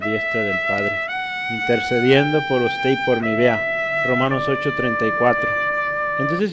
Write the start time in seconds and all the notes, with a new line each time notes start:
0.00 E5
1.08 F#5
2.14 G5
3.21 E5
4.29 D5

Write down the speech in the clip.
diestra del Padre, intercediendo por usted y por mí. Vea, Romanos 8:34. Entonces,